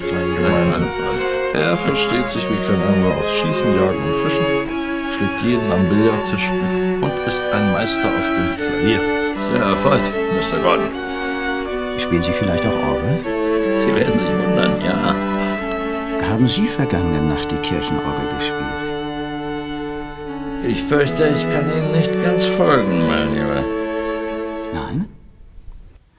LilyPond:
<<
  \new Staff \with { instrumentName = "violin" } { \time 4/4 \tempo 4 = 77 cis''4 fis''4 f''4 dis''4~ | dis''4 cis''4 gis''4 a''4~ | a''4 g''2 fis''4 | e''2 fis''4 d''4~ |
d''4 cis''4 d''4 e''4~ | e''4 fis''2.~ | fis''2. e''4 | d''2 cis''2 | }
  \new Staff \with { instrumentName = "violin" } { \time 4/4 gis'4 ais'8 c''8 cis''2 | c''4 gis'4 cis''2~ | cis''4 d''4 e''4 a'4 | b'4 a'8 g'8 fis'2 |
g'4 a'2 b'4 | a'1~ | a'2. gis'4 | a'4 b'4 a'2 | }
  \new Staff \with { instrumentName = "viola" } { \time 4/4 f'4 fis'4 gis'4 ais'4 | gis'8 fis'8 e'2 fis'4~ | fis'2 e'4 d'4~ | d'4 cis'2 b4~ |
b4 e'4 d'2 | cis'4 d'2.~ | d'2 cis'4 b4 | fis'4 e'2. | }
  \new Staff \with { instrumentName = "cello" } { \time 4/4 cis'8 c'8 ais4 gis4 fis4 | gis4 cis4 cis'4 a8 gis8 | fis4 b4 cis'4 d'4 | g4 a4 ais4 b4~ |
b4 a8 g8 fis4 g4 | a4 d2.~ | d2. e4 | fis4 gis4 a2 | }
>>